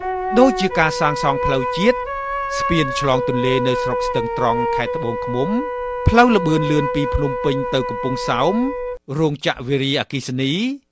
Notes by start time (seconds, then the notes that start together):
0.00 F#4
0.69 B4
2.05 C#5
3.10 B4
4.13 A#4
4.83 B4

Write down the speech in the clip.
ដូចជាការសាងសង់ផ្លូវជាតិស្ពានឆ្លងទន្លេនៅស្រុកស្ទឹងត្រង់ខេត្តត្បូងឃ្មុំផ្លូវលបឿនលឿនពីភ្នំពេញទៅកំពង់សោមរោងចក្រវារីអគិសនី